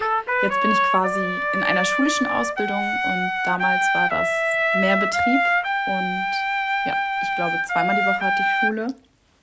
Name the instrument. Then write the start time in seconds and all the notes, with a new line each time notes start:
trumpet
0.00 A4
0.27 B4
0.49 C#5
1.03 D5
2.56 F#5
3.59 G5
4.10 E5
5.12 F5
5.64 G5
7.68 F5
8.20 G5